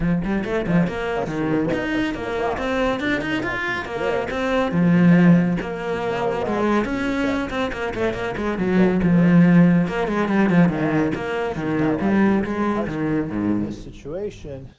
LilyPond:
\new Staff \with { instrumentName = "cello" } { \time 4/4 \tempo 4 = 140 f8 g8 a8 f8 ais4 dis4 | dis'4 ais4 c'4 d'8 dis'8 | f'4 ais4 c'4 f4~ | f4 ais2 gis4 |
cis'4. c'8 ais8 a8 ais8 gis8 | fis4 f2 ais8 gis8 | g8 f8 dis4 ais4 dis4 | g4 gis4 dis4 gis,4 | }